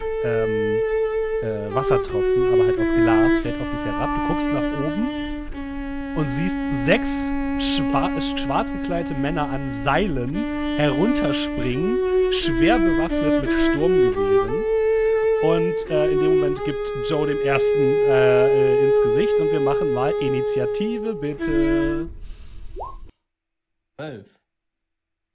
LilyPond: \new Staff \with { instrumentName = "viola" } { \time 4/4 \tempo 4 = 87 a'2~ a'8 g'8 fis'4 | e'4 d'2. | cis'1~ | cis'2. d'4~ |
d'4 fis'4 e'4 d'8 e'8 | fis'8 g'8 a'2 fis'4 | gis'1~ | gis'2. e'4 | }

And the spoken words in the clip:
ähm, äh, Wassertropfen, aber halt aus Glas, fällt auf dich herab. Du guckst nach oben und siehst sechs schwa schwarz gekleidete Männer an Seilen herunterspringen, schwer bewaffnet mit Sturmgewehren. Und äh, in dem Moment gibt Joe dem ersten äh, äh, ins Gesicht und wir machen mal Initiative, bitte. 12.